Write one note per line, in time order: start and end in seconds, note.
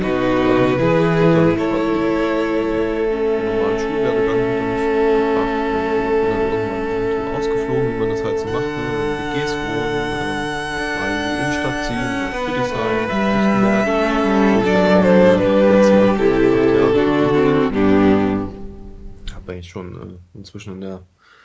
0.00 0.78 B2
0.00 0.77 D#4
0.00 0.79 F#4
0.00 1.56 B4
0.77 1.55 E3
0.77 3.08 E4
0.77 1.56 G#4
1.55 8.47 A3
1.55 12.33 A4
1.55 3.10 C#5
3.09 8.47 C#4
3.09 8.46 E5
8.46 10.77 D3
8.46 13.85 D4
8.46 13.08 F#5
10.77 11.93 D4
11.95 12.32 C#4
12.32 12.70 B3
12.32 13.85 B4
12.70 13.08 A3
13.08 13.86 G3
13.08 14.62 E5
13.85 14.23 A3
13.85 14.62 C#4
13.85 15.39 A4
14.23 14.62 G3
14.63 15.40 F#3
14.63 16.18 D4
14.63 15.02 D5
15.02 15.38 C5
15.38 16.95 G4
15.38 16.15 B4
15.45 16.17 G3
16.17 16.94 C3
16.17 16.93 E4
16.17 17.71 A4
16.93 17.69 D3
16.93 17.32 D4
16.93 17.72 F#4
17.35 17.72 C4
17.69 18.46 G2
17.69 18.49 B3
17.69 18.49 D4
17.69 18.50 G4